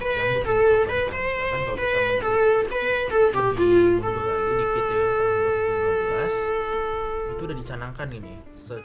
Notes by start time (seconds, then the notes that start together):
0.00 B4
0.45 A4
0.89 B4
1.11 C5
1.77 B4
2.21 A4
2.70 B4
3.10 A4
3.33 G4
3.57 F4
4.02 A4